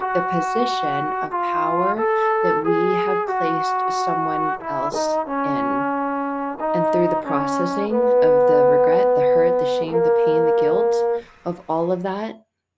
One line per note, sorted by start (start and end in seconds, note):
0.00 1.30 F#4
1.30 1.96 F4
1.97 2.63 A4
2.64 3.27 G#4
3.27 4.59 F#4
4.59 4.92 E4
4.94 5.26 D#4
5.26 6.58 C#4
6.59 7.24 D#4
7.24 7.88 C#4
7.88 9.86 B3
9.90 11.22 A#3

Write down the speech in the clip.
the position of power that we have placed someone else in. And through the processing of the regret, the hurt, the shame, the pain, the guilt of all of that,